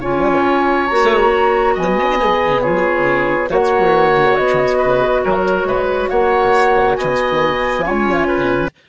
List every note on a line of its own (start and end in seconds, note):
0.00 0.89 C#4
0.00 0.88 F4
0.00 1.74 C#5
0.00 0.87 G#5
0.87 1.76 A#3
0.87 2.19 F#4
0.87 1.74 A#5
1.74 3.50 B3
1.74 2.61 D#5
1.74 2.61 G#5
2.19 2.62 G#4
2.61 3.48 F4
2.61 3.49 G#4
2.61 3.48 C#5
3.48 4.37 A#3
3.48 7.82 F#4
3.48 4.77 C#5
3.48 4.36 F#5
4.36 5.24 B3
4.36 5.23 D#5
4.77 5.21 B4
5.24 5.64 F#3
5.24 5.67 A#4
5.24 6.09 C#5
5.64 6.07 G#3
5.64 6.09 B4
6.09 6.97 A#3
6.09 6.96 C#5
6.09 6.94 F#5
6.94 7.84 B3
6.94 7.84 D#5
6.94 8.68 G#5
7.84 8.68 C#4
7.84 8.68 F4
7.84 8.27 C#5
8.27 8.68 B4